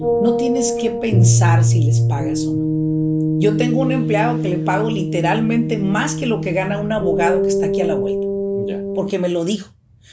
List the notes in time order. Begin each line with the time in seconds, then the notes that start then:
0.00 A#3
1.11 A#2
2.16 D#3
6.99 G3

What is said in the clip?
no tienes que pensar si les pagas o no. Yo tengo un empleado que le pago literalmente más que lo que gana un abogado que está aquí a la vuelta. Porque me lo dijo.